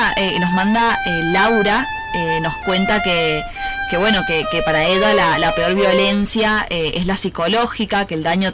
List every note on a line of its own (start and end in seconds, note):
0.00 0.87 A5
0.87 1.76 G5
1.76 2.62 A5
2.62 3.51 F5
3.55 4.42 G5
4.42 4.86 D#5
4.86 5.30 C#5
5.30 5.75 D#5
5.75 6.19 C5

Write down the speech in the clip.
eh, nos manda eh, Laura, eh, nos cuenta que, que bueno, que, para ella la, peor violencia eh, es la psicológica, que el daño